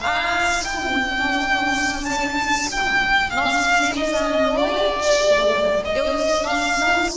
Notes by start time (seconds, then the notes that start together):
0.00 F5
0.63 G5
2.04 A5
2.71 G5
3.30 F5
3.96 D#5
4.56 D5
5.84 D#5
6.46 F5